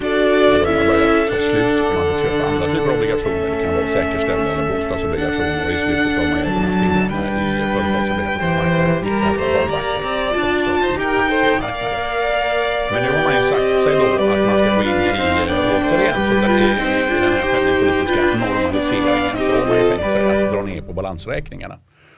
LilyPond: <<
  \new Staff \with { instrumentName = "violin" } { \time 4/4 \tempo 4 = 93 d''4 e''4 fis''2~ | fis''4 e''2. | fis''2 a''4 g''4~ | g''2 ais''2 |
a''4 g''4 f''2 | g''4 dis''4 d''4 f''4 | g''1~ | g''4. f''8 dis''4 d''4 | }
  \new Staff \with { instrumentName = "violin" } { \time 4/4 a'1~ | a'1~ | a'2. b'4~ | b'4 c''4 ais'8 c''8 d''4~ |
d''8. c''16 ais'8 c''8 d''2~ | d''4. c''8 b'4. c''8 | d''8 c''8 b'4 c''2 | b'8 c''8 d''4 g'8 a'8 b'4 | }
  \new Staff \with { instrumentName = "viola" } { \time 4/4 fis'4 e'4 d'2~ | d'4 cis'2. | d'1~ | d'4 g'2. |
f'4 g'8 a'8 ais'2 | g'2. f'8 dis'8 | d'4 g'8 f'8 dis'8 f'8 g'4 | f'8 dis'8 d'4 dis'8 f'8 g'4 | }
  \new Staff \with { instrumentName = "cello" } { \time 4/4 d'4 cis'4 d'4 d4~ | d4 a2. | d'2 fis4 g4~ | g4 e4 g8 a8 ais8 c'8 |
d'8. dis'4~ dis'16 ais2 | b4 c'4 g4 d'8 c'8 | b8 a8 g4 c'8 d'8 dis'4 | d'8 c'8 b4 c'4 g4 | }
>>